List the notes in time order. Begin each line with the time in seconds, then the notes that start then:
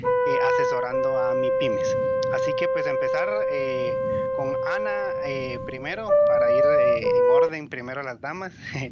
0.02 B4
0.90 C5
6.07 D5
7.02 B4